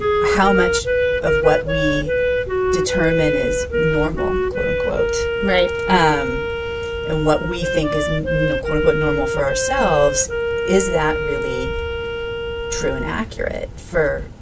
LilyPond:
\new Staff \with { instrumentName = "clarinet" } { \time 4/4 \tempo 4 = 146 gis'4 ais'4 b'4 ais'8 b'8 | cis''4 b'4 fis'4 b'4~ | b'4 ais'4 fis'4 b'4 | ais'1~ |
ais'2~ ais'8 c''8 d''4 | c''4 ais'2 c''4~ | c''4 ais'2.~ | ais'1 | }